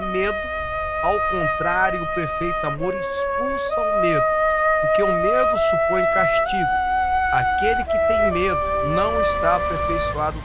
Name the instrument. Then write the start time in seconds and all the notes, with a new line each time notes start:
flute
0.00 D#5
2.78 C#5
3.69 D#5
5.53 E5
6.45 F#5
7.87 E5
8.30 D5